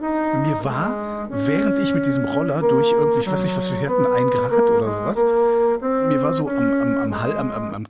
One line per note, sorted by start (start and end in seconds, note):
0.00 0.64 D#4
0.64 1.28 G#3
1.28 2.57 C#4
2.60 3.24 A#3
3.25 3.86 F#3
3.86 4.49 B3
4.49 4.82 A#3
4.84 5.14 G#3
5.14 5.79 A#3
5.80 6.44 C4
6.44 7.09 C#4
7.09 7.73 G#3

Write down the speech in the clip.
mir war, während ich mit diesem Roller durch irgendwie, ich weiß nicht, was wir hatten, ein Grad oder sowas, mir war so am, am, am, Hal, am, am, am